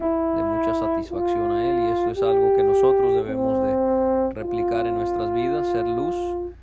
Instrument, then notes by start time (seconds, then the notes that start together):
horn
0.00 E4
1.10 F4
2.15 G4
3.26 C4
4.39 F4